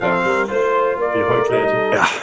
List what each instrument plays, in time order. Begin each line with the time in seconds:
0.00 tuba F3, trombone C4, horn A4, trumpet F5
0.24 tuba G3, horn A#4
0.47 tuba A3, trombone F4, horn C5, trumpet C5
0.96 tuba A#3, horn A#4, trumpet D5
1.26 tuba A3
1.47 tuba G3, trombone D#4, trumpet D#5
1.73 horn A4